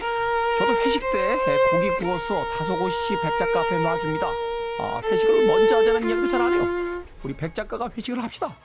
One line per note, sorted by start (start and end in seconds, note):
0.00 1.00 A#4
1.00 2.00 C5
2.03 5.02 A#4
5.02 6.02 A4
6.02 7.02 F4